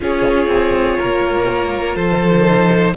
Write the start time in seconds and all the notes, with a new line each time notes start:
0.00 C#4 F4 G#4 C#5
0.46 C4
0.98 A#3 A#4
1.95 F3 A4 C5
2.44 D#4